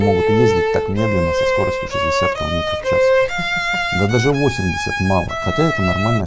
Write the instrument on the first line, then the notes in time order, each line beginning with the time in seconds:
violin
0.00 A4
0.95 C5
1.89 C#5
2.35 D#5
2.83 C5
3.28 F5
4.08 F#5
4.34 G#5
5.28 E5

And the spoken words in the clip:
могут ездить так медленно со скоростью 60 км в час? Да даже 80 мало. Хотя это нормальная